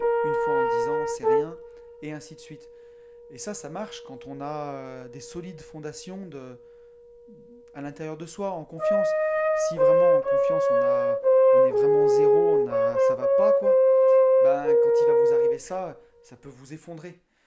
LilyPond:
\new Staff \with { instrumentName = "horn" } { \time 4/4 \tempo 4 = 123 ais'2~ ais'8 a'8 ais'4~ | ais'1~ | ais'1~ | ais'1~ |
ais'2 dis''2 | c''4 cis''2 c''4 | gis'2 cis''8 c''8 cis''4 | c''2 ais'2 | }